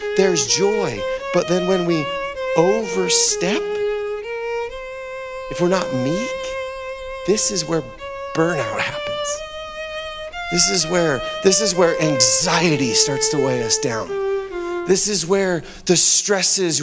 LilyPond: \new Staff \with { instrumentName = "violin" } { \time 4/4 \tempo 4 = 128 gis'4 ais'4 c''8 cis''8 dis''4 | cis''4 c''4 ais'4 gis'4~ | gis'4 ais'4 c''2~ | c''1~ |
c''4 cis''2 d''4 | dis''2 f''4 dis''4~ | dis''8 d''8 c''4. ais'8 a'4~ | a'2 g'4 f'4 | }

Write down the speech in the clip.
there's joy. But then when we overstep, if we're not meek, this is where burnout happens. This is where, this is where anxiety starts to weigh us down. This is where the stresses